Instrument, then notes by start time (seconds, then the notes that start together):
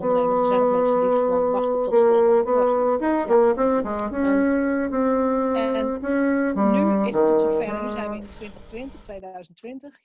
bassoon
0.00 B3
1.90 A#3
2.44 B3
3.00 D#4
3.27 A#3
3.56 C4
3.83 G#3
4.10 C#4
4.90 C4
6.01 C#4
6.55 G3
7.12 D#3
7.65 G#3